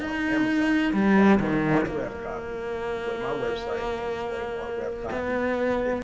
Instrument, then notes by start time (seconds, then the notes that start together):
cello
0.00 D#4
0.93 G3
1.39 D#3
1.85 A#3
5.11 B3